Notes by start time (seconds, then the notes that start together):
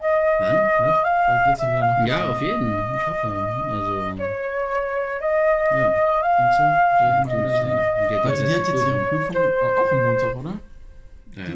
0.00 D#5
1.03 F5
1.58 E5
1.81 F5
2.07 D#5
4.18 C#5
5.20 D#5
6.22 F5
7.26 D#5
8.28 C#5
9.33 C5